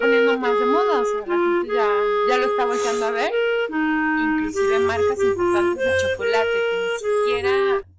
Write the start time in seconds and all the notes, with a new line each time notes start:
0.00 A#4
0.41 G#4
1.26 F4
1.65 G#4
3.29 A#4
3.69 D#4
4.52 G4
4.93 G#4
5.16 G4
5.35 F4
5.75 C5
6.19 A#4
7.00 G#4
7.40 G4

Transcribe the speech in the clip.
poniendo más de moda, o sea, la gente ya, ya lo está volteando a ver. Inclusive marcas importantes de chocolate que ni siquiera,